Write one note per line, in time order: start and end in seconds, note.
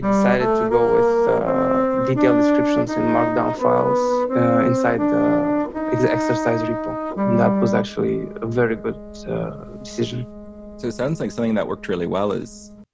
0.02 0.37 G3
0.38 0.69 A3
0.69 1.41 A#3
1.44 2.14 C4
2.14 2.86 D4
2.86 3.58 D#4
3.58 4.28 B3
4.28 4.96 C4
4.96 5.68 D4
5.73 7.15 D#4
7.15 7.85 G3
7.85 12.84 G#3